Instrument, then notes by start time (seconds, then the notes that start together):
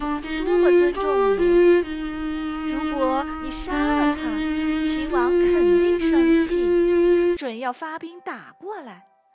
viola
0.00 D4
0.23 D#4
0.46 F4
0.95 G4
1.38 F4
1.83 D#4
3.70 D4
4.16 D#4
5.10 F4
6.00 E4
6.49 F4